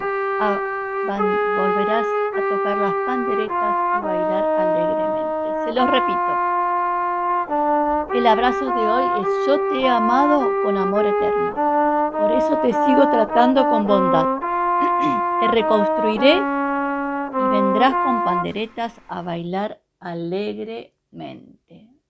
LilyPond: \new Staff \with { instrumentName = "trombone" } { \time 4/4 \tempo 4 = 104 g'2 gis'2 | g'2 f'4 dis'4~ | dis'2 f'2~ | f'4 d'4 g'4 f'4 |
g'4 f'4 g'4 gis'4 | d'4 dis'4 d'4 dis'8 d'8 | c'4 f'2 dis'4 | cis'2 c'4 f'4 | }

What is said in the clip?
a, volverás a tocar las panderetas y bailar alegremente. Se los repito. El abrazo de hoy es yo te he amado con amor eterno. Por eso te sigo tratando con bondad. te reconstruiré y vendrás con panderetas a bailar alegremente.